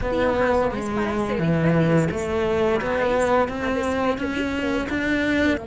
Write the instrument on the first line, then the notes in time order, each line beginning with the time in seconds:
cello
0.01 B3
0.71 G#3
1.38 E3
2.11 A3
2.81 B3
3.48 C4
4.18 C#4
4.89 D4